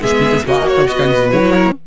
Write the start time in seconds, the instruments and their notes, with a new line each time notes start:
0.00 cello G#3, viola B3, violin G#4 E5
0.43 cello A#3, viola F#4, violin F#4 D#5
0.67 violin C#5
0.87 cello B3, violin D#5
1.10 violin B4
1.31 cello F#3, viola E4, violin C#5
1.52 violin A#4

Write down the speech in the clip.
gespielt, das war auch, glaube ich, gar nicht so kacke.